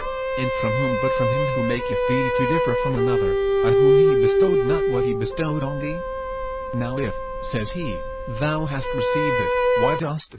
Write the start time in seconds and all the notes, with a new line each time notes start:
0.00 C5
1.77 B4
2.96 G4
5.30 C5
8.82 B4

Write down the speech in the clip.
And from whom but from him who maketh thee to differ from another, on whom he bestowed not what he bestowed on thee? Now if, says he, thou hast received it, why dost